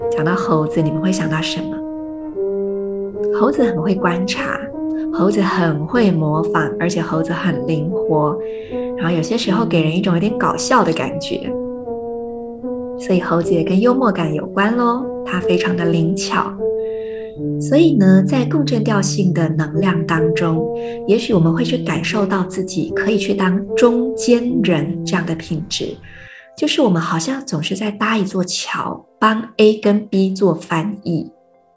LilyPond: \new Staff \with { instrumentName = "tuba" } { \time 4/4 \tempo 4 = 76 ais4 dis'2 g4 | gis8 ais8 b8 cis'8 dis'8 e'8 fis'8 fis8 | gis4 cis'8 b8 a4 b4 | e4 b4 cis'8 b8 ais4 |
b4 g4 fis4 b8 a8 | g4 a4 d2~ | d4 g8 a8 ais4 e4 | fis4 g4 a4 e4 | }